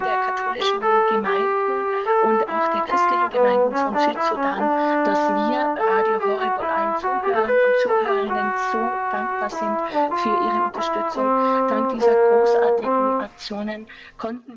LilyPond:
\new Staff \with { instrumentName = "trombone" } { \time 4/4 \tempo 4 = 145 fis'4. g'8 a'4 g'4~ | g'4 a'4 e'4 f'4 | b4 cis'8 d'8 e'8 cis'8 d'4~ | d'2 a'4 g'8 fis'8 |
e'4 fis'8 g'16 a'16 b'4 a'8 g'8 | fis'2. e'4 | d'8 f'4. e'4 c'4~ | c'4 ais2 c'4 | }